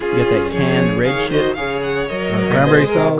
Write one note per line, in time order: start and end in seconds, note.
0.00 0.50 C#4
0.00 1.02 C#4
0.00 0.50 F4
0.00 0.51 G#4
0.50 1.04 F3
0.50 1.02 G#4
0.50 1.03 C#5
1.02 1.57 D#3
1.02 1.29 G#4
1.02 1.29 C#5
1.02 1.29 F5
1.29 1.56 F#4
1.29 1.55 C5
1.29 1.54 D#5
1.54 2.10 C#3
1.54 2.09 G#4
1.54 2.60 C#5
1.54 1.80 F5
1.82 2.08 F#5
2.08 2.62 F#3
2.08 2.59 A#4
2.08 3.10 D#5
2.59 3.10 G#3
2.59 3.10 G#4
2.59 2.88 C5
2.88 3.10 A#4